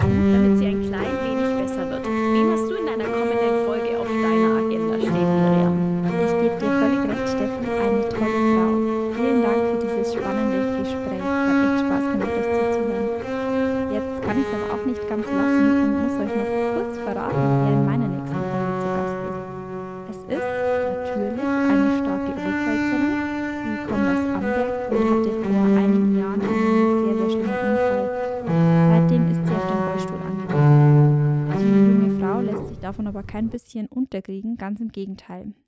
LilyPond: \new Staff \with { instrumentName = "double bass" } { \time 4/4 \tempo 4 = 59 g4 c'4 a4 ais4 | a4 f4 ais8 cis'8 c'8 ais8 | a4 ais4 c'4 cis'4 | ais4 c'4 gis4 cis'4 |
ais4 cis4 fis2 | b4 cis'4 d'4. cis'8 | b8 a8 g4 a4 b4 | e4 fis4 d4 g4 | }